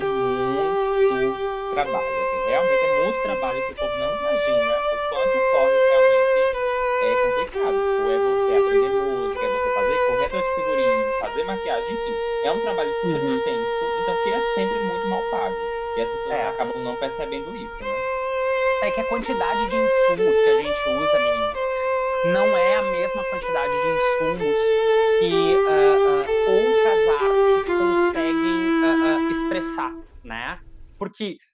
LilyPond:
\new Staff \with { instrumentName = "violin" } { \time 4/4 \tempo 4 = 64 g'2 c''2 | d''4. c''4. b'4 | g'2 b'4 c''4 | ais'1~ |
ais'2. c''4~ | c''8 ais'8 c''8 a'8 d''4 c''4~ | c''4 b'4 a'4 g'4 | a'4 g'8 f'8 e'2 | }